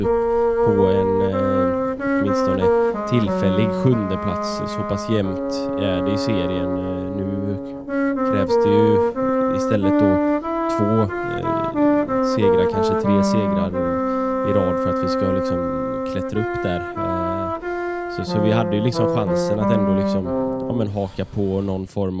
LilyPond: \new Staff \with { instrumentName = "bassoon" } { \time 4/4 \tempo 4 = 92 ais2 c'4 cis'8 c'8 | ais8 gis8 fis4 gis2 | cis1 | cis'8 c'8 ais4 c'4 d'4 |
e'4 f'8 e'8 d'8 c'8 ais8 a8 | g4 c'2.~ | c'4 f'4 e'4 f'4 | f4 e8 f8 g4 c4 | }